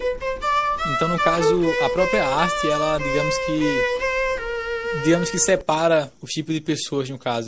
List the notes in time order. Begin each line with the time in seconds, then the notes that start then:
0.00 B4
0.20 C5
0.41 D5
0.77 E5
1.17 D5
1.39 A4
1.62 B4
1.97 C5
2.37 D5
2.98 C5
3.60 B4
4.00 C5
4.37 A#4